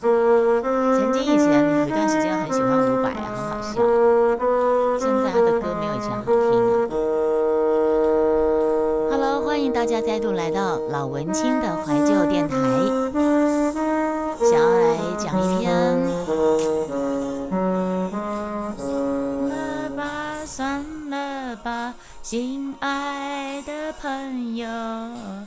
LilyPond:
\new Staff \with { instrumentName = "bassoon" } { \time 4/4 \tempo 4 = 96 ais4 c'4 d'4 dis'4 | c'4 gis4 ais4 b4 | c'8 ais8 gis4 ais4 dis4~ | dis1~ |
dis2 dis'4 d'4 | c'4 d'4 dis'4 ais4 | gis8 fis8 f4 dis4 cis4 | fis4 gis4 cis2 | }